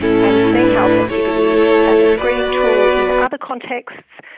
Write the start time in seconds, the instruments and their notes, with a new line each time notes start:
0.00 cello A2, viola C#4, violin E4 A4
0.53 viola D4, violin B4
1.08 cello A3, viola E4, violin A4 C#5
2.17 cello B3, viola F#4, violin B4 D5